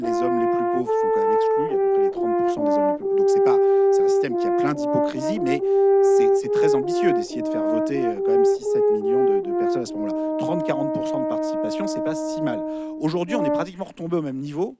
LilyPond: \new Staff \with { instrumentName = "horn" } { \time 4/4 \tempo 4 = 140 f'2 a'2 | g'4 f'4 d'4 g'4~ | g'2 f'4 d'4 | dis'8 f'8 g'2 gis'4 |
f'4 dis'4. f'8 g'4 | gis'4 g'4 f'4 dis'4~ | dis'1~ | dis'2. d'4 | }